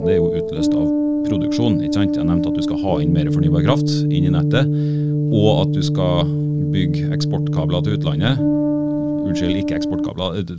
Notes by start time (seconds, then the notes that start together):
0.00 A3
0.56 D4
2.88 D3
8.36 D4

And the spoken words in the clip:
det er jo utløst av produksjon. ikke sant? Jeg nevnte at du skal ha inn mer fornybar kraft inn i nettet, og at du skal bygge eksportkabler til utlandet. Unnskyld, ikke eksportkabler.